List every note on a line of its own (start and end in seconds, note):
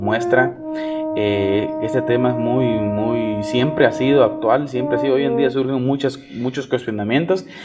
0.00 0.54 F4
0.54 4.72 D#4
4.72 5.14 D4
5.14 5.56 A#3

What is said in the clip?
muestra eh, este tema es muy, muy, siempre ha sido actual, siempre ha sido, hoy en día surgen muchos, muchos cuestionamientos,